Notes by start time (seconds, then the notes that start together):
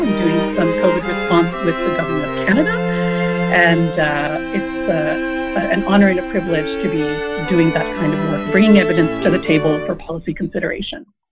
0.00 G3 D#4 A#4 D#5
0.51 G#3 G#4 C5
0.77 A#4
0.99 G3 G#4 C5 F5
1.29 F3
1.51 C4 G4 E5
1.78 F4
1.98 C3 G4
2.26 A#4
2.48 F3 A4 F5
3.97 C4 E4 G5
6.46 C#4 A4
6.95 D4 F#5
7.44 B3 B4
7.68 A3
7.96 G3 E5
8.45 A3 A4
8.94 A2 C#4
9.18 G4
9.41 D3 A3 F#4 D5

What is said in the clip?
I'm doing some COVID response with the Government of Canada. And uh, it's uh, an honor and a privilege to be doing that kind of work, bringing evidence to the table for policy consideration.